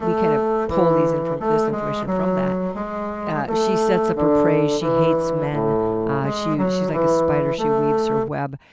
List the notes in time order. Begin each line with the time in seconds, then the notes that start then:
0.00 A3
0.68 E3
1.39 A3
1.71 G#3
2.06 F#3
2.74 G#3
3.47 A3
4.15 D3
4.80 E3
5.52 A2
6.22 G#3
6.57 F#3
6.92 E3
7.57 A3